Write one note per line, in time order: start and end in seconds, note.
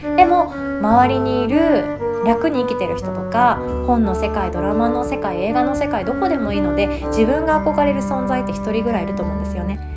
0.02 0.49 D4
0.49 0.99 C#4
1.01 1.49 A3
1.49 1.98 D4
1.98 2.48 A#3
2.52 3.00 B3
3.00 3.50 F#3
3.52 4.02 B2
4.02 4.52 A3
4.52 5.47 D3
5.47 5.97 D4
6.00 6.50 C#4
6.51 6.99 D4
6.99 7.49 D3
7.50 9.75 G3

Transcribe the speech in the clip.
でも周りにいる楽に生きてる人とか本の世界ドラマの世界映画の世界どこでもいいので自分が憧れる存在って一人ぐらいいると思うんですよね。